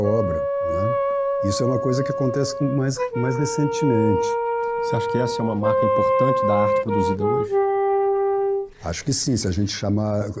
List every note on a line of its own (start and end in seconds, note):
0.00 2.96 C#5
2.96 3.11 B4
3.11 5.61 A#4
5.61 6.85 C5
6.85 7.16 A#4
7.16 7.46 G#4
7.46 8.71 G4